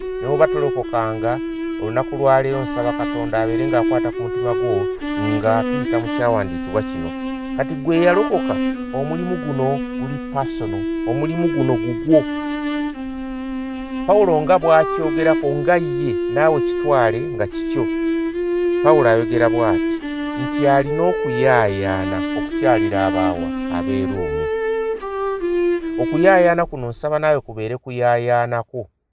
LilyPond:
\new Staff \with { instrumentName = "viola" } { \time 4/4 \tempo 4 = 72 fis'4 e'2 d'4 | e'4 fis'4 d'8 b8 e'16 d'16 c'8~ | c'4. d'8 c'8 b4.~ | b8 e'2 d'4 c'8~ |
c'4. g'8 e'8 f'4.~ | f'4 e'4 f'4 e'4 | d'4 a'4 d'4 e'8 d'8 | c'4 a'4 g'8 f'8 e'4 | }